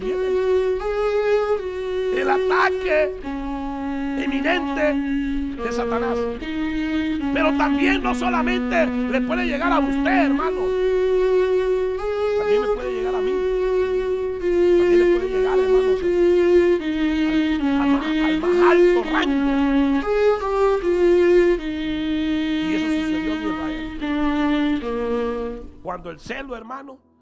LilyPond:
\new Staff \with { instrumentName = "viola" } { \time 4/4 \tempo 4 = 75 fis'4 gis'4 fis'2 | cis'2. ais4 | dis'4 cis'4 b2 | cis'4 fis'2 gis'4 |
fis'2 f'4 fis'4 | f'4 dis'4 cis'8 dis'8 f'8. dis'16 | cis'4 gis'8 g'8 f'4 dis'4~ | dis'2 d'4 ais4 | }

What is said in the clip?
viene. El ataque inminente de Satanás. Pero también no solamente le puede llegar a usted, hermanos. También me puede llegar a mí. También le puede llegar, hermanos, al, más, al más alto rango. Y eso sucedió en Israel. Cuando el celo, hermano,